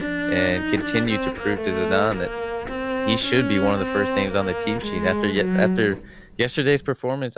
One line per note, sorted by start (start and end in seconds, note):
0.00 0.53 D4
0.53 0.80 D#4
0.80 1.07 D4
1.09 1.35 C4
1.36 1.56 A#3
1.56 2.10 A3
2.14 2.67 A#3
2.68 3.21 C4
3.22 3.75 C#4
3.75 4.27 C4
4.27 4.81 A#3
4.81 5.35 G#3
5.36 5.90 F#3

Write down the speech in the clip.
and continue to prove to Zidane that he should be one of the first names on the team sheet after yet after yesterday's performance.